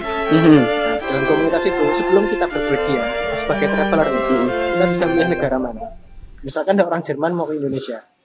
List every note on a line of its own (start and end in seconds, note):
0.00 0.50 C#4
0.00 1.01 A4
0.00 0.49 E5
0.00 0.25 A5
0.25 0.49 G5
0.49 0.99 D4
0.49 0.99 D5
0.49 1.00 F5
0.99 1.49 E4
0.99 1.51 G4
0.99 2.51 C5
0.99 1.48 G5
1.48 2.51 F4
1.48 2.50 F4
1.48 2.48 A5
2.49 2.74 D4
2.49 2.99 A4
2.49 3.99 D5
2.49 3.48 F5
2.76 2.99 C4
2.99 3.24 A#3
2.99 3.98 A#4
3.24 3.49 A3
3.49 4.00 G3
3.49 3.99 G5
3.98 4.24 C4
3.98 4.48 G4
3.98 5.48 C5
3.98 4.47 E5
4.24 4.46 A#3
4.46 4.71 A3
4.46 5.48 F4
4.46 4.96 F5
4.74 4.99 F3
5.01 5.52 C3
5.01 5.50 G5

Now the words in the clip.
hmm, Nah, di dalam komunitas itu sebelum kita berpergian sebagai travelernya, hmm. kita bisa memilih negara mana. Misalkan ada orang Jerman mau ke Indonesia.